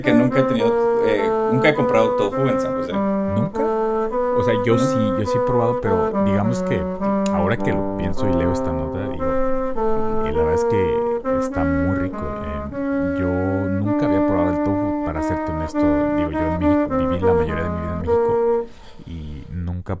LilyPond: \new Staff \with { instrumentName = "bassoon" } { \time 4/4 \tempo 4 = 103 d'8 c'8 ais4 a4 b4 | c'4 g4 a4 b4 | c'4 b4 a8 g8 fis4 | g4 g,4 c4.~ c16 c'16~ |
c'8. a4 ais4. c'8 cis'16~ | cis'8. gis4 cis'2 d'16~ | d'2 dis'4 d'4 | dis'8 d'8 c'8 ais8 gis4 ais4 | }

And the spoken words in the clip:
que nunca he tenido, eh, nunca he comprado tofu en San José. ¿Nunca? O sea, yo ¿No? sí, yo sí he probado, pero digamos que Sí. ahora que lo pienso y leo esta nota, digo, Eh, la verdad es que está muy rico. Eh, yo nunca había probado el tofu, para serte honesto. Digo, yo en México, viví la mayoría de mi vida en México y nunca